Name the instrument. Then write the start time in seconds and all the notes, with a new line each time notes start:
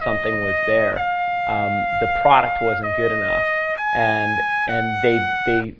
trumpet
0.00 D#5
0.95 F5
2.83 D#5
3.77 G#5
4.68 F#5